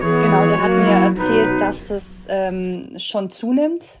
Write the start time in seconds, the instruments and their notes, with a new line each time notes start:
0.00 cello E3, saxophone B3, clarinet G#4, trumpet C#5
0.56 cello F#3, saxophone A#3, clarinet F#4
0.83 clarinet E4
1.13 cello B2, saxophone F#3, clarinet D#4, trumpet B4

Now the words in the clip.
Genau, der hat mir erzählt, dass es ähm, schon zunimmt,